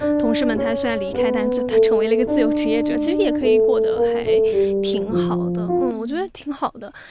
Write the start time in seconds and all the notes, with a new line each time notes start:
0.00 D4
0.56 C#4
1.14 B3
1.70 A3
2.27 D4
3.42 A3
3.96 A#3
4.25 A3
4.52 G3
5.11 F3
5.68 F4